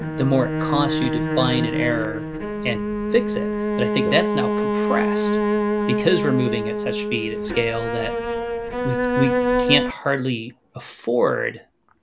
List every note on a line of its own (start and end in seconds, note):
0.00 2.39 D#3
2.39 7.49 G#3
7.53 8.71 A#3
8.71 9.91 B3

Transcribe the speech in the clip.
the more it costs you to find an error and fix it. But I think yep. that's now compressed because we're moving at such speed at scale that we we can't hardly afford